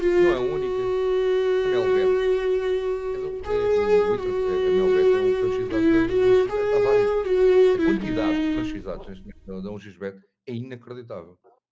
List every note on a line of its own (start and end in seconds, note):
0.00 0.36 F4
0.36 3.40 F#4
3.44 4.17 G#4
4.17 5.69 F#4
5.71 6.09 E4
6.09 6.47 F#4
6.48 7.24 G#4
7.24 7.78 F#4
7.78 7.97 E4
8.02 8.78 D#4